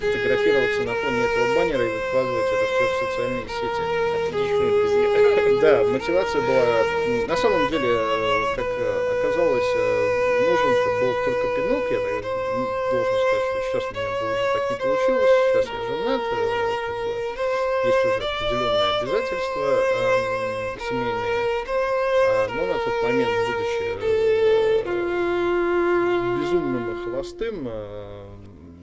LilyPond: \new Staff \with { instrumentName = "violin" } { \time 4/4 \tempo 4 = 70 gis'4 ais'4 c''2 | ais'4 gis'2 ais'4~ | ais'8 b'8 cis''4 b'2~ | b'2~ b'16 c''4.~ c''16~ |
c''16 cis''4 c''4 ais'4.~ ais'16~ | ais'16 c''4 d''4 c''4.~ c''16~ | c''16 ais'4 c''4 ais'4.~ ais'16 | a'4 f'2. | }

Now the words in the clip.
фотографироваться на фоне этого баннера и выкладывать это все в социальные сети. Отличные друзья. Да, мотивация была... На самом деле, э, как э, оказалось, нужен-то был только пинок. Я должен сказать, что сейчас у меня бы уже так не получилось. Сейчас я женат, как бы есть уже определенные обязательства эм, семейные. А, Но на тот момент, будучи безумным и холостым, э,